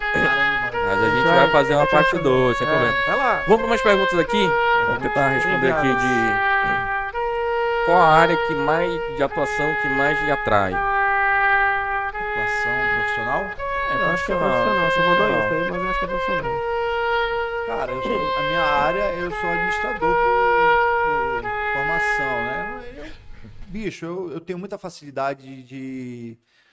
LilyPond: \new Staff \with { instrumentName = "oboe" } { \time 4/4 \tempo 4 = 84 gis'4 ais'4. c''8 cis''4~ | cis''4 c''4 ais'4 gis'4 | g'2 ais'2~ | ais'4 gis'2 g'4~ |
g'4 gis'2 cis''4 | c''2 cis''8 c''8 ais'4~ | ais'4 c''2 gis'4 | ais'2 gis'2 | }